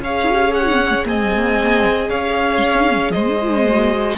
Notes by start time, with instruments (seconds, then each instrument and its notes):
0.00 cello C#4, viola G#4, violin C#5 F5
0.53 violin F#5
1.06 cello C4, violin D#5 G#5
2.09 cello C#4, violin C#5 F5
3.11 cello G#3, violin C5 D#5
3.66 viola F#4